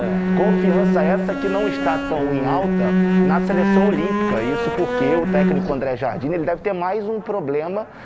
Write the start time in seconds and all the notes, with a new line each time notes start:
0.00 F#3
1.28 C#4
2.17 C#3
2.61 F#3
3.48 G3
3.95 G#3
4.37 A#3
4.79 B3
5.23 F#3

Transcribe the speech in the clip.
É. Confiança essa que não está tão em alta na seleção olímpica. Isso porque o técnico André Jardim ele deve ter mais um problema